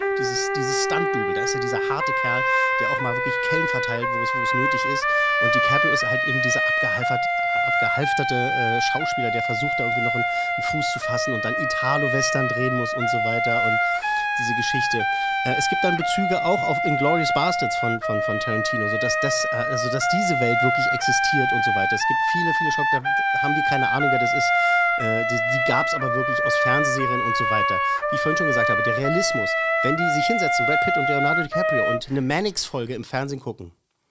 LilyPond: \new Staff \with { instrumentName = "trumpet" } { \time 4/4 \tempo 4 = 60 g'2 c''4 b'4 | c''4 d''4 dis''4 f''4 | g''4 f''2 dis''4~ | dis''4 f''4 gis''4 g''4 |
f''2 dis''2 | f''4 g''4 a''4 g''4 | f''4 e''4 d''4 cis''4 | d''4 e''4 f''4. dis''8 | }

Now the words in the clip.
dieses, dieses Stunt-Double. Da ist ja dieser harte Kerl, der auch mal wirklich Kellen verteilt, wo es, wo es nötig ist. Und DiCaprio ist halt eben dieser abgehalftert, abgehalfterte äh, Schauspieler, der versucht, da irgendwie noch einen, einen Fuß zu fassen und dann Italo-Western drehen muss und so weiter. Und diese Geschichte. Äh, es gibt dann Bezüge auch auf Inglourious Bastards von, von, von Tarantino, sodass das, äh, also dass diese Welt wirklich existiert und so weiter. Es gibt viele, viele Shops, da haben wir keine Ahnung, wer das ist. Äh, die die gab es aber wirklich aus Fernsehserien und so weiter. Wie ich vorhin schon gesagt habe, der Realismus, wenn die die sich hinsetzen, Brad Pitt und Leonardo DiCaprio, und eine Mannix-Folge im Fernsehen gucken,